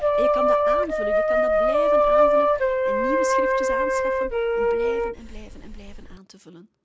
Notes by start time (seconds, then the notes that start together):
0.00 D5
0.88 D#5
1.73 D5
2.59 C5
4.30 A#4